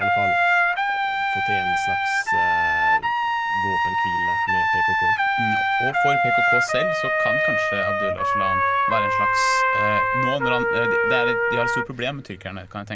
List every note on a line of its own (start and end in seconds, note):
0.00 0.74 F5
0.76 2.24 G5
2.26 3.00 A5
3.02 4.47 A#5
4.47 5.17 A5
5.17 5.91 G5
5.93 6.67 F5
6.68 8.16 D#5
8.17 8.90 C#5
8.90 10.38 C5
10.40 11.88 A#4